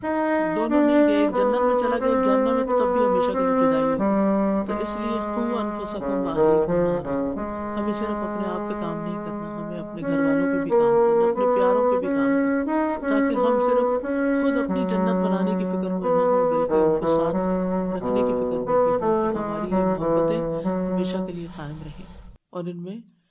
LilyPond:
\new Staff \with { instrumentName = "bassoon" } { \time 4/4 \tempo 4 = 90 dis'4 d'4 b4 c'4 | b4 c'4 g4 gis4~ | gis4 cis8 dis8 f8 cis8 gis4~ | gis2. cis'4 |
ais4 b4 cis'4 dis'8 cis'8 | b4 cis'4 fis2 | b4 dis8 e8 fis4 b,4 | b8 a8 gis8 fis8 e4 fis4 | }